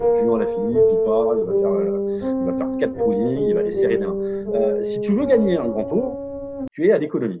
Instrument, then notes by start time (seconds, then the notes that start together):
tuba
0.00 A#3
0.73 A3
1.47 G3
2.21 C4
2.97 A#3
3.35 G#3
3.74 G3
4.45 G#3
5.19 C#4